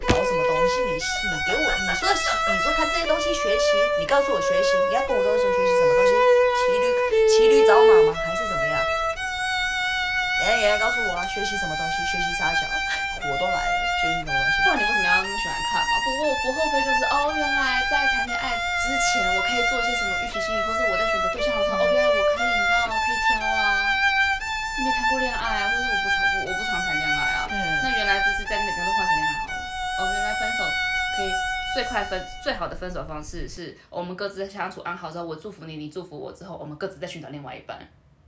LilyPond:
\new Staff \with { instrumentName = "violin" } { \time 4/4 \tempo 4 = 59 b'4 fis''4 e''4 d''4 | cis''4 b'2 a'4 | e''4 fis''2 g''4~ | g''4 f''4 g''8 gis''8 ais''4 |
a''4 g''4 f''2 | e''4 d''4 f''8 a''8 g''4 | a''4 g''4 fis''4 g''4 | a''4 fis''2. | }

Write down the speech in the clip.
搞什么东西？你你给我，你说你说看这些东西学习，你告诉我学习，你要跟我跟我说学习什么东西？骑驴骑驴找马吗？还是怎么样？爷爷告诉我啊，学习什么东西？学习傻小，火都来了。学习什么东西？不然你为什么要那么喜欢看嘛？不过不后非就是哦，原来在谈恋爱之前，我可以做一些什么预期心理，或是我在选择对象的时候，哦，原来我可以，你知道可以挑啊。没谈过恋爱啊，或者我不常不我不常谈恋爱啊。嗯。那原来只是在那边都换成恋爱好了。哦，原来分手可以最快分最好的分手方式是我们各自相处安好之后，我祝福你，你祝福我之后，我们各自再寻找另外一半。